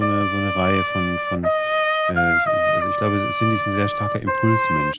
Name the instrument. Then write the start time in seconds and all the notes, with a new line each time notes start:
trumpet
0.00 D5
1.43 D#5
2.15 F5
2.46 D#5
2.79 D5
4.26 C5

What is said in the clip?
eine, so eine Reihe von, von, äh, ich, also ich glaube, Cindy ist ein sehr starker Impulsmensch,